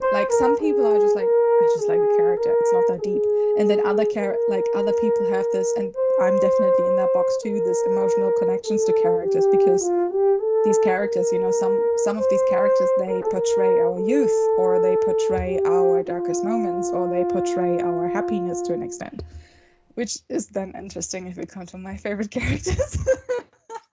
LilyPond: \new Staff \with { instrumentName = "horn" } { \time 4/4 \tempo 4 = 101 c''8 ais'8 gis'4 ais'4 gis'4 | ais'4 gis'2 ais'4~ | ais'2 c''2~ | c''8 ais'2 a'4 g'8~ |
g'8 f'8 g'8 a'4 ais'4.~ | ais'8 c''4. ais'16 a'16 ais'4 a'8~ | a'2 g'4 f'4~ | f'1 | }